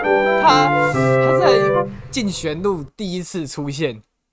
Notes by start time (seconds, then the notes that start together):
0.00 G3 D4 B4 G5
0.24 E4
0.46 D3 F4 A4 F5
0.72 B4
0.93 C3 G4 C5 E5
1.41 G3 D5
1.65 B4
1.73 F4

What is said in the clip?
他他在竞选路第一次出现，